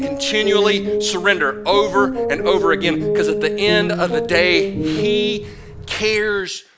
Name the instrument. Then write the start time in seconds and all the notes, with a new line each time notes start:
tuba
0.00 C#4
0.42 G3
0.83 G#3
1.72 C#4
1.93 C4
2.15 A#3
2.37 G#3
2.59 G3
2.80 D#3
3.00 G#3
3.66 F3
4.09 A#3
4.32 G#3
4.52 G3
4.75 D#3
4.95 G#3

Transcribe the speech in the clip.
continually surrender over and over again because at the end of the day, He cares